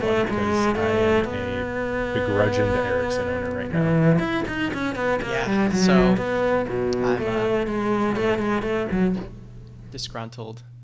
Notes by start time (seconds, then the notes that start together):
0.00 A3
0.30 G#3
0.75 A3
1.24 B3
3.72 E3
4.19 E4
4.48 D#4
4.73 C#4
4.95 B3
5.22 A#3
5.46 G3
5.72 F#3
6.17 B3
6.68 B2
7.19 A3
7.67 G#3
8.16 A3
8.38 G#3
8.62 A3
8.91 F#3